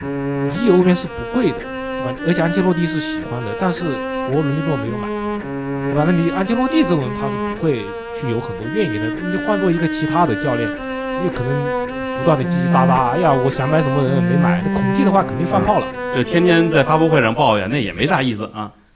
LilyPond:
\new Staff \with { instrumentName = "cello" } { \time 4/4 \tempo 4 = 111 cis4 cis'8 c'8 ais4 c'4 | d'4 dis'4 ais4 c'4 | cis'4 gis4 cis4 cis'4 | c'4 gis4 ais2 |
dis'4 d'4 dis'4 d'4 | c'4 b4 c'4 f4 | b4 c'4 f4 g4 | c4 c'8 b8 a4 b4 | }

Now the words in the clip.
一亿欧元是不贵的，对吧？而且安切洛蒂是喜欢的，但是佛罗伦蒂诺没有买，对吧？那你安切洛蒂这种人他是不会去有很多怨言的。你换做一个其他的教练。你可能不断的叽叽喳喳，哎呀，我想买什么人没买。那孔蒂的话肯定放炮了，就天天在发布会上抱怨，那也没啥意思啊。